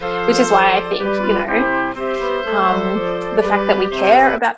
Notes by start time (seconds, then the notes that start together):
0.00 F3 A4 C5 F5
0.50 D5
0.97 G3 G4 B4
1.20 F4
1.46 C3 E4 G4 C5
1.93 C4 G4 C5 E5
2.19 B3
2.43 A3 A4
2.69 G3
2.93 F3 D5
3.40 G3 G4 B4
3.89 C3 C5 E5
4.15 B4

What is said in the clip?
which is why I think, you know, um, the fact that we care about